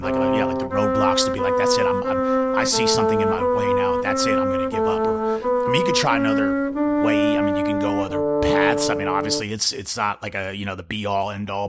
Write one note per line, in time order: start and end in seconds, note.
0.01 0.69 C3
0.69 1.36 C4
1.36 2.03 B3
2.03 2.70 C4
2.71 3.37 A3
3.37 4.04 B3
4.04 4.71 C4
4.71 5.38 A3
5.41 6.04 B3
6.04 6.72 C#4
6.74 8.08 D4
8.08 9.42 D3